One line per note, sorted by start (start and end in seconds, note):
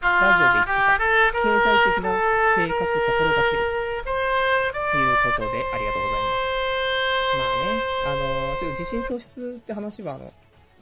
0.02 0.66 F4
0.66 0.98 G4
0.98 1.32 A4
1.33 2.00 A#4
2.03 2.68 A4
2.68 4.02 A#4
4.05 4.73 C5
4.73 5.39 D5
5.39 9.10 C5